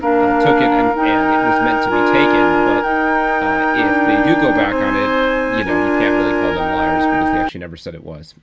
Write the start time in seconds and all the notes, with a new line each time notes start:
0.00 A#3 D4 A#4 F5
0.94 D#4 G5
1.88 D4 F4 G#5
2.83 D#4 G5
3.76 D4
4.69 C4 C5 G#5
5.64 D4 F4 A#4
6.54 D#4 G5